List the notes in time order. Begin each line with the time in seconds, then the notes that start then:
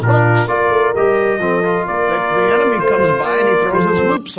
0.00 A#2 D4 F4 A#4
0.47 A#3 F4 A#4 D5
0.70 A3
0.95 G3 G4 D#5
1.38 F3 C4 A4
1.63 F4
1.86 A#3 A#4 D5
2.79 A3 C5
3.23 A#3 A#4 D5
3.71 F3 A4 C5
3.96 C4